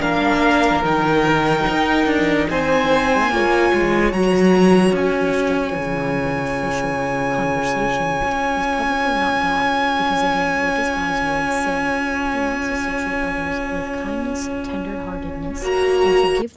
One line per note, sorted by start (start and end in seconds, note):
0.00 0.82 A#3
0.00 0.82 D4
0.00 2.48 A#4
0.00 0.83 F5
0.82 1.65 D#3
0.82 3.30 D#4
0.82 2.49 G5
1.66 2.05 D#4
2.05 2.46 D4
2.49 3.30 C4
2.49 3.32 C5
2.49 4.13 G#5
3.30 3.71 A#3
3.30 4.12 F4
3.30 16.42 C#5
3.73 4.12 G#3
4.12 4.91 F#3
4.12 5.74 F#4
4.12 4.95 A#5
4.91 5.73 C#4
4.91 15.64 G#5
5.74 8.21 C#3
5.74 15.61 F4
8.24 15.61 C#4
15.61 16.42 A#3
15.61 16.42 F#4
15.61 16.42 A#5